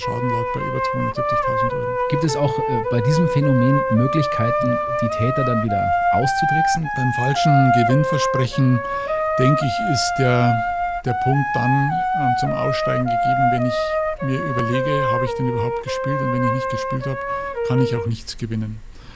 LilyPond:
\new Staff \with { instrumentName = "flute" } { \time 4/4 \tempo 4 = 106 b'4 c''4 d''8 c''8 b'4 | a'4 b'4 c''4 d''4~ | d''4 dis''4 f''4 g''4 | gis''4 f''4 c''4 cis''4 |
dis''4 f''2~ f''8 fis''8 | gis''4 fis''4 dis''4 f''4 | dis''4 cis''4 c''4 ais'4 | c''2 cis''4 ais'4 | }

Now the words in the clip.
Schaden lag bei über 270.000 Euro. Gibt es auch äh, bei diesem Phänomen Möglichkeiten, die Täter dann wieder auszutricksen? Beim falschen Gewinnversprechen, denke ich, ist der, der Punkt dann äh, zum Aussteigen gegeben, wenn ich mir überlege, habe ich denn überhaupt gespielt und wenn ich nicht gespielt habe, kann ich auch nichts gewinnen.